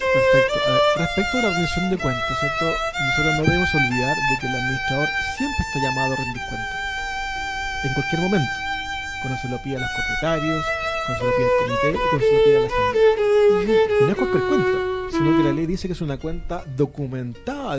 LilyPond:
\new Staff \with { instrumentName = "violin" } { \time 4/4 \tempo 4 = 123 c''4 d''4 f''2 | e''2 f''4 g''4 | a''4 g''2 a''4~ | a''4 g''2.~ |
g''1 | fis''4 e''2 b'4 | cis''8 b'8 a'4 b'8 a'8 gis'4 | a'8 gis'8 fis'2 e'4 | }